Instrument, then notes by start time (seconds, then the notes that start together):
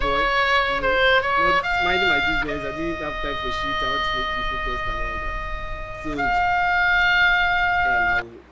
oboe
0.00 C#5
0.82 C5
1.22 C#5
1.63 F5
2.47 D#5
6.17 F5